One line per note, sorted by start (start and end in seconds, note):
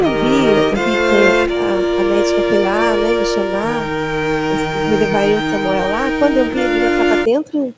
0.00 0.72 D#3
0.00 0.76 G4
0.00 0.75 A#4
0.00 0.74 D#5
0.74 1.48 A3
0.74 3.63 F4
0.74 1.47 C5
0.74 1.47 F5
1.48 3.64 A#3
1.48 7.26 A#4
1.48 3.65 D5
3.63 5.80 D#3
3.63 6.53 D#4
3.63 6.56 G5
5.80 6.52 D#4
6.53 7.25 D4
6.53 7.26 F4
6.53 7.26 F5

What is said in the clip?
eu vi o Victor, a, a médica foi lá, né, me chamar, foi levar eu, Samuel lá. Quando eu vi, ele já estava dentro